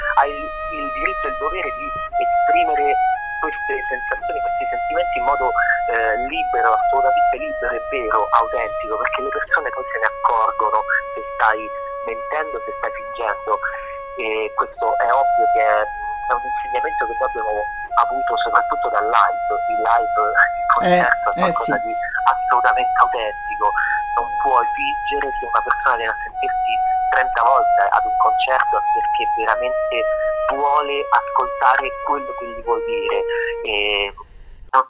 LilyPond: \new Staff \with { instrumentName = "flute" } { \time 4/4 \tempo 4 = 57 dis''2 f''8 fis''8 gis''4 | f''2 fis''8 f''8 dis''4~ | dis''4 cis''2.~ | cis''2 f''4 gis''4~ |
gis''4 f''2.~ | f''4 fis''4 gis''2~ | gis''4 fis''4 f''8 fis''8 gis''4 | dis''4 cis''2 ais'4 | }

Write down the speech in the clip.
hai il diritto e il dovere di esprimere queste sensazioni, questi sentimenti in modo eh, libero, assolutamente libero e vero, autentico, perché le persone poi se ne accorgono se stai mentendo, se stai fingendo. E questo è ovvio che è, è un insegnamento che noi abbiamo avuto soprattutto dal live, il live, il concerto eh, è qualcosa eh, sì. di assolutamente autentico, non puoi fingere se una persona viene a sentirti 30 volte ad un concerto perché veramente vuole ascoltare quello che gli vuoi dire. E non,